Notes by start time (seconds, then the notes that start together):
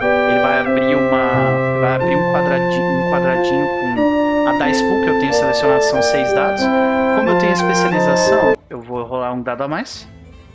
0.00 B3 G4 D5 G5
0.65 C4 C5 E5
1.33 C3
1.97 F3 F4 A5
3.32 F4
3.94 D4 D5 A#5
4.61 C4 A4 A5
5.27 A#3 D5
5.61 A3
5.94 A#3 G5
6.27 G3
6.58 C4 E4 C5
7.24 F3 F4 A5
7.58 A#4 G5
7.91 D#4 C5 A5
8.25 G3
8.42 A3